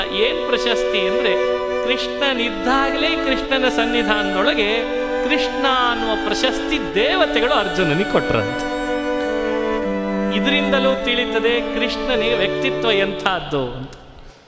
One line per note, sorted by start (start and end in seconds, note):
0.00 2.31 B3
0.00 2.32 F#4
0.00 2.32 B4
0.00 2.31 D5
2.31 3.49 C#4
2.31 3.46 E4
2.31 4.61 A4
2.31 3.47 E5
3.46 5.77 D4
3.46 4.64 D4
3.46 4.63 F#5
4.61 5.77 B3
4.61 5.76 B4
4.61 6.93 G5
5.77 6.92 C#4
5.77 6.94 E4
5.77 8.09 A4
6.93 8.07 D4
6.93 10.98 D4
6.93 9.81 F#5
8.07 9.23 B3
8.07 10.98 B4
9.24 9.82 A3
9.83 10.99 G3
9.83 11.53 E5
10.99 12.14 A3
10.99 12.14 C#4
10.99 13.30 A4
11.53 13.26 D5
12.15 13.31 D3
12.15 13.30 F#4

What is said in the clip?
ಏನು ಪ್ರಶಸ್ತಿ ಅಂದರೆ ಕೃಷ್ಣನಿದ್ದಾಗಲೇ ಕೃಷ್ಣನ ಸನ್ನಿಧಾನದೊಳಗೆ ಕೃಷ್ಣ ಅನ್ನುವ ಪ್ರಶಸ್ತಿ ದೇವತೆಗಳು ಅರ್ಜುನನಿಗೆ ಕೊಟ್ರಂತೆ. ಇದರಿಂದಲೂ ತಿಳಿತದೆ ಕೃಷ್ಣನಿಗೆ ವ್ಯಕ್ತಿತ್ವ ಎಂಥದ್ದು ಅಂತ.